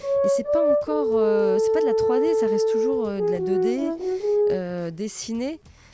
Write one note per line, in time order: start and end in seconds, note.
0.00 0.42 C#5
0.44 0.86 D5
0.86 3.16 A4
3.16 3.35 G#4
3.35 3.77 F#4
3.77 3.98 E4
3.99 4.19 F#4
4.19 4.61 G#4